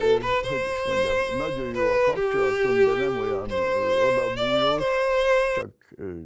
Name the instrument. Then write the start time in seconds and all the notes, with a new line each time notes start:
violin
0.00 A4
0.22 B4
0.43 C5
1.74 B4
2.15 G4
3.49 C5
4.36 D5
4.78 C5